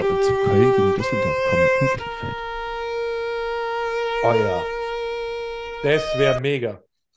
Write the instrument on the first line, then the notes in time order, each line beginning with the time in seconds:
violin
0.00 G4
0.99 C5
1.98 A#4
5.92 D#5